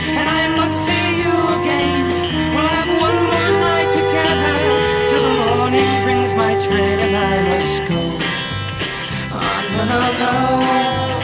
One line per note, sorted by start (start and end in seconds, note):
0.00 1.13 D#4
1.17 2.29 F4
2.29 2.81 D#4
2.81 3.38 F4
3.42 4.55 G4
4.58 5.67 G#4
5.67 7.93 G4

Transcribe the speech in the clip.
and I must see you again. We'll have one more night together till the morning brings my train and I must go. No, no, no.